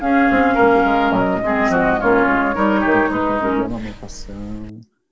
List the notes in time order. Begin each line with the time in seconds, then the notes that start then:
0.00 C#4 G#4 F5
0.30 C4
0.54 A#3 A#4
0.83 G#3
1.11 F#3 D#5
1.42 G#3 C4 G#4
1.69 F3 F#4
1.99 A#3 C#4 F4 C#5
2.26 G#3
2.54 G3 D#4 A#4
2.80 D#3 G4
3.09 G#3 D#4 B4
3.39 C#4 A#4